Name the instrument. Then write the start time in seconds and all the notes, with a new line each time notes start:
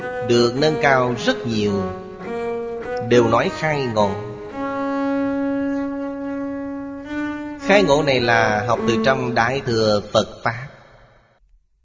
double bass
0.00 B3
0.58 A#3
1.13 G#3
1.67 F#3
2.25 A#3
2.84 B3
3.10 C#4
3.39 D#4
3.95 G#3
4.51 C#4
7.04 D4
7.59 C#4
8.19 B3
8.77 A3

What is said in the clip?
Được nâng cao rất nhiều. Đều nói khai ngộ. Khai ngộ này là học từ trong Đại Thừa Phật Pháp.